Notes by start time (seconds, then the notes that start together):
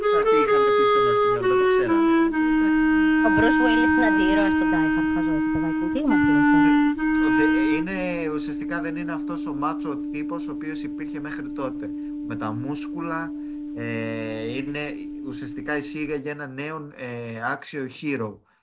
0.00 G#4
0.23 A4
0.46 G#4
1.40 F#4
1.85 E4
2.30 D#4
6.06 D4
6.95 D#4
7.84 D4